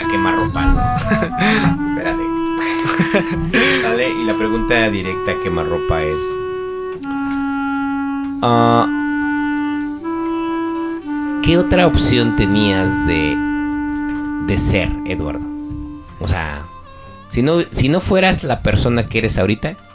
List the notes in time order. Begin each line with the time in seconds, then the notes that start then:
0.00 E4
0.51 C#4
0.74 B3
1.02 A3
1.28 B3
1.52 C#4
1.75 D4
2.00 E4
3.50 F#4
3.99 E4
5.00 F#4
6.99 C#4
8.50 D4
10.00 E4
11.02 D4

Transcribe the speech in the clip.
a quemarropa, ¿no? Espérate. Vale, y la pregunta directa a quemarropa es. ah, ¿Qué otra opción tenías de, de ser, Eduardo? O sea, si no, si no fueras la persona que eres ahorita,